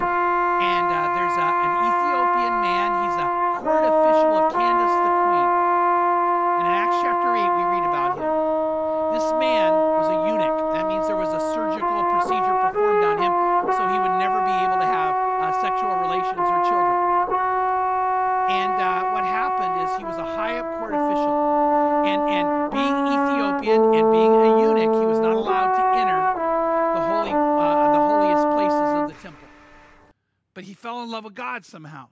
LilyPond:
\new Staff \with { instrumentName = "trombone" } { \time 4/4 \tempo 4 = 66 f'1 | dis'4 f'2.~ | f'4 dis'2.~ | dis'4 f'8 fis'8 gis'8 f'8 fis'4~ |
fis'2 f'4 fis'4~ | fis'2 e'4 d'4~ | d'4 cis'4 a2 | fis'4 e'4 d'2 | }